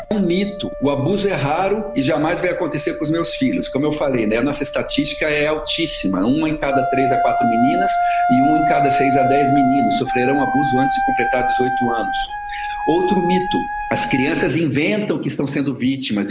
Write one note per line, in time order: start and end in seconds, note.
0.00 6.67 D5
6.69 10.02 F5
10.04 12.26 G5
12.27 14.49 G#5